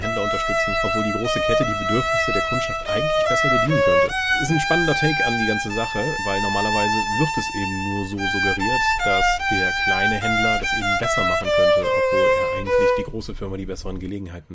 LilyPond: \new Staff \with { instrumentName = "violin" } { \time 4/4 \tempo 4 = 147 e''2. dis''4 | e''2. dis''4 | e''4 cis''4 fis''4 g''4~ | g''2 a''2~ |
a''1 | g''4 a''4 f''4 g''4~ | g''4 f''4 g''8 f''8 e''4 | d''4 c''2 b'4 | }